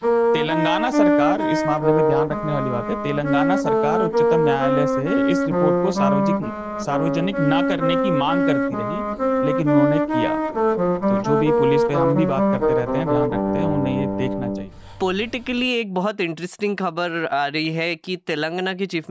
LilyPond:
\new Staff \with { instrumentName = "bassoon" } { \time 4/4 \tempo 4 = 131 ais4 dis'4 d'4 dis'4 | dis4 gis2 cis'4 | a4 ais4 c'4 cis'4 | f4 g4 gis4 cis4 |
cis'4 c'4 cis'4 gis4 | c'4 d'4 dis'4 a8 f8 | g8 a8 ais4 e8 fis8 g8 dis8 | c8 d8 g,2. | }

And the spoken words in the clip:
तेलंगाना सरकार, इस मामले में ध्यान रखने वाली बात है, तेलंगाना सरकार उच्चतम न्यायालय से इस रिपोर्ट को सार्वजनिक सार्वजनिक न करने की मांग करती रही, लेकिन उन्होंने किया। तो जो भी पुलिस पे हम भी बात करते रहते हैं, ध्यान रखते हैं, उन्हें ये देखना चाहिए। पॉलिटिकली एक बहुत इंटरेस्टिंग खबर आ रही है कि तेलंगाना के चीफ